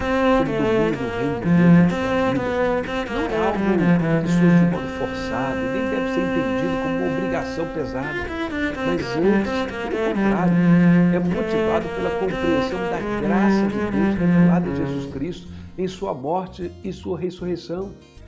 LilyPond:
\new Staff \with { instrumentName = "cello" } { \time 4/4 \tempo 4 = 127 c'4 a4 ais4 f4 | c'4 b4 c'8 ais8 a8 g8 | f8 e8 f4 c'2~ | c'1~ |
c'4 f'8 e'8 d'8 c'8 ais8 g8 | c'8 ais8 a8 g8 f2 | a4 ais4 c'4 ais8 gis8 | g4 gis8 g8 f4 cis4 | }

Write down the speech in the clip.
sob o domínio do reino de Deus em sua vida, não é algo que surge de modo forçado e nem deve ser entendido como uma obrigação pesada, mas antes, pelo contrário, é motivado pela compreensão da graça de Deus revelada em Jesus Cristo em sua morte e sua ressurreição